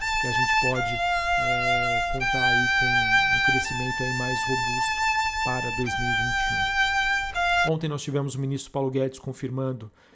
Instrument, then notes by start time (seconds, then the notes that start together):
violin
0.00 A5
0.75 F5
2.20 G5
3.64 A5
5.86 G5
7.34 F5